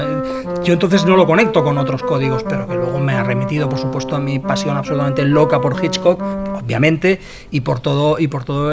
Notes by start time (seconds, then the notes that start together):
0.00 C4
0.43 F3
0.89 G3
1.32 A3
1.53 B3
1.74 C4
2.00 B3
2.20 A3
2.43 G3
2.66 F3
3.09 G3
3.54 C3
4.41 G3
4.84 C4
5.30 B3
5.72 F#3
6.17 G3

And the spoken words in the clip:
eh, Yo entonces no lo conecto con otros códigos, pero que luego me ha remitido, por supuesto, a mi pasión absolutamente loca por Hitchcock, obviamente, y por todo, y por todo